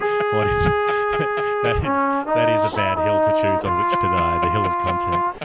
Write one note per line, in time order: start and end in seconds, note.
0.00 1.82 G#4
1.83 2.26 C#4
2.26 2.71 D#4
2.75 2.95 E4
2.95 3.64 D#4
3.64 5.34 F4